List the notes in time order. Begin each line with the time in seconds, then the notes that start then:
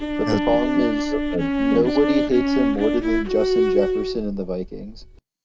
0.00 D4
1.38 C#4
1.85 D4
2.32 C#4
2.79 D4
3.01 E4
3.26 F#4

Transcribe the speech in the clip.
But the problem is nobody hates him more than Justin Jefferson and the Vikings.